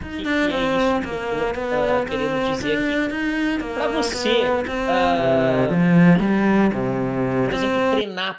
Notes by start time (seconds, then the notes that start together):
0.01 D#4
0.24 D4
0.50 C4
1.04 A#3
1.54 B3
2.08 C4
2.61 D4
3.10 D#4
3.59 A#3
4.13 B3
4.67 C4
5.17 C3
5.69 F3
6.19 G3
6.73 C3
7.51 C4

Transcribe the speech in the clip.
que, que é isso que eu estou uh, ah, querendo dizer aqui. Para você. Uh, por exemplo, treinar